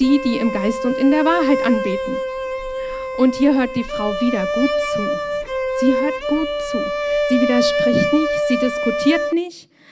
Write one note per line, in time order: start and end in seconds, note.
0.01 3.88 C5
3.88 5.44 D5
5.47 6.21 C5
6.21 9.33 D5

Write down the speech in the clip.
die, die im Geist und in der Wahrheit anbeten. Und hier hört die Frau wieder gut zu. Sie hört gut zu. Sie widerspricht nicht, sie diskutiert nicht.